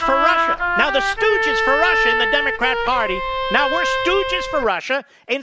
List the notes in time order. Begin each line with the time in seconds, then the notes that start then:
0.00 E4
0.58 F4
0.85 G4
1.16 A4
2.59 A#4
2.91 C5